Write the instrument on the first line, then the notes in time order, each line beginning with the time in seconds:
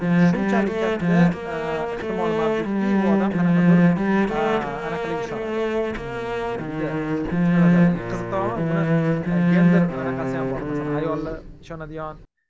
cello
0.00 F3
0.36 G3
0.67 A3
1.00 F3
1.32 A#3
2.01 A3
2.64 G3
3.33 F3
3.96 G3
4.28 A3
4.62 A#3
5.28 A3
5.96 A#3
6.59 D#3
7.31 F3
7.94 A#2
8.55 E3
9.25 F3
9.89 C3
10.59 D3